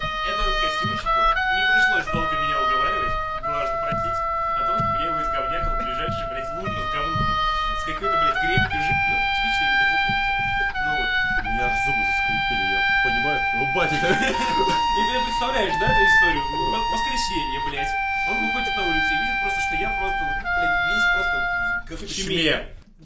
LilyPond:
\new Staff \with { instrumentName = "oboe" } { \time 4/4 \tempo 4 = 88 dis''4. e''8 fis''4 dis''4~ | dis''4 e''2.~ | e''4.~ e''16 dis''2 e''16~ | e''16 fis''8 g''2. fis''16~ |
fis''8. g''2.~ g''16~ | g''4 ais''2 a''4 | ais''2 g''2~ | g''2 f''2 | }